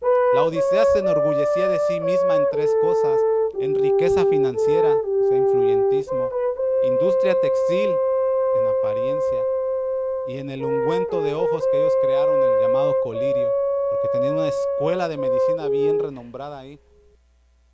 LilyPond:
\new Staff \with { instrumentName = "horn" } { \time 4/4 \tempo 4 = 119 b'4 cis''4 d''2 | cis''4 a'2 g'4~ | g'4 a'4 g'2 | c''8 b'8 c''2.~ |
c''1~ | c''4 ais'4 gis'8 ais'8 c''4~ | c''2 cis''2~ | cis''2 c''4 gis'4 | }